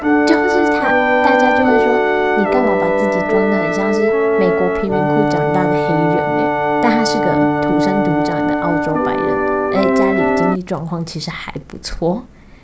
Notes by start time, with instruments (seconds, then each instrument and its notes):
0.00 trombone D4, tuba D4, horn A4, trumpet F#5
0.81 tuba B3, horn B4, trumpet G5
1.64 tuba A3, horn F#4, trumpet F#5
2.45 tuba G3, horn B4, trumpet E5
3.26 tuba A3, horn A4
4.11 trombone C#4
4.86 tuba D3, trombone D4, trumpet F#5
7.31 tuba D4
8.93 tuba B3, horn G4, trumpet D5
9.74 trombone C4, tuba C4, trumpet E5
10.15 trombone D4